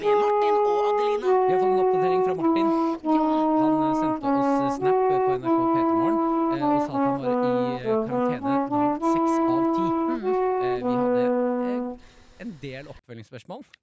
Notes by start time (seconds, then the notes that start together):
0.00 G#4
1.19 F#4
2.36 E4
3.01 D#4
4.18 C#4
4.77 F#4
5.39 E4
6.57 D4
6.88 C#4
7.19 B3
7.80 A3
8.08 B3
8.39 C#4
8.68 D4
8.97 E4
10.19 F#4
10.77 B3